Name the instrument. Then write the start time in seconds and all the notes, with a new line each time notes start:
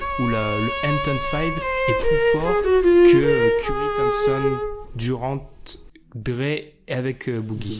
viola
0.00 C#5
1.61 C5
2.03 A#4
2.44 G#4
2.64 F#4
2.83 F4
3.23 A#4
3.63 G#4